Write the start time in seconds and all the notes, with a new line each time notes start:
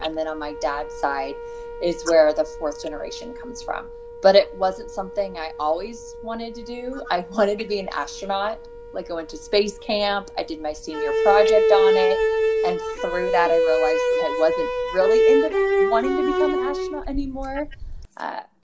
0.00 A#4
10.92 A4
12.97 B4
14.98 A4
15.52 G4
16.01 F#4